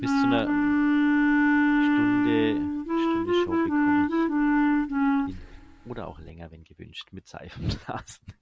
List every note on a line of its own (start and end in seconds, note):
0.00 0.41 C#4
0.43 2.85 D4
2.85 3.25 E4
3.25 3.45 F4
3.47 3.67 E4
3.67 4.08 D4
4.08 4.28 E4
4.28 4.87 D4
4.87 5.28 C#4